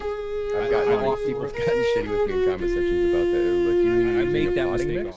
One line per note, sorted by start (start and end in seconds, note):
0.00 1.53 G#4
1.53 2.05 A#4
2.06 2.29 G#4
2.29 2.55 F#4
2.59 5.12 F4